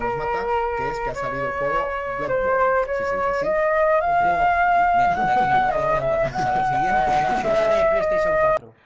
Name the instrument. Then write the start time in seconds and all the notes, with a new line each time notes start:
flute
0.00 A#4
1.14 C#5
2.28 C5
2.86 C#5
3.43 D#5
4.00 F5
5.14 F#5
5.71 D#5
6.00 E5
6.31 F#5
7.43 E5
8.00 D#5